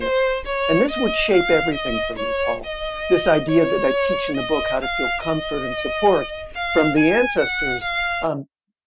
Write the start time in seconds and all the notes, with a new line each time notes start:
0.00 C5
0.45 C#5
0.88 D#5
1.32 F5
1.72 D#5
2.16 C#5
2.63 D#5
3.48 C#5
4.34 D#5
4.81 F5
5.20 D#5
6.55 F5
6.95 G#5
7.37 F#5
7.80 F5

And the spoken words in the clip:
you. And this would shape everything for me, Paul. This idea that I teach in the book, how to feel comfort and support from the ancestors. Um,